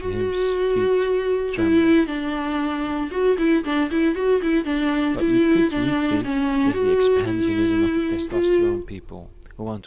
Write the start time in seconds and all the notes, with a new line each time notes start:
0.00 F#4
1.57 E4
2.06 D4
3.11 F#4
3.38 E4
3.64 D4
3.90 E4
4.15 F#4
4.42 E4
4.64 D4
5.20 E4
5.71 D4
6.24 C#4
6.73 F#4
7.24 E4
8.31 F4